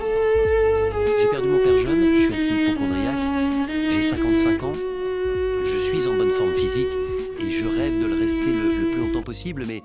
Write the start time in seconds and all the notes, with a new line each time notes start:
0.00 A4
0.91 G#4
1.37 F#4
1.86 E4
2.31 D#4
2.76 C#4
3.68 D#4
4.16 E4
4.59 F#4
7.38 E4